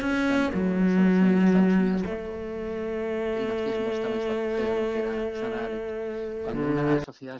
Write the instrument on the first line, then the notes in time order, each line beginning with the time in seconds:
cello
0.00 C#4
0.53 F#3
2.05 A3
6.53 D3